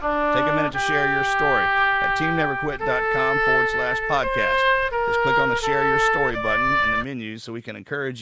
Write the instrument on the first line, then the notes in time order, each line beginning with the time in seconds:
oboe
0.00 D4
0.73 G4
2.79 A4
4.22 C5
4.91 A#4
5.61 A4
6.33 D5